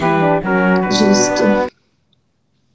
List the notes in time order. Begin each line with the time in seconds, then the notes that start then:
0.00 E3 E4 G4 B4
0.20 D4
0.41 F#3 C#4 F#4 A#4
0.81 B2 D4 B4
1.27 B3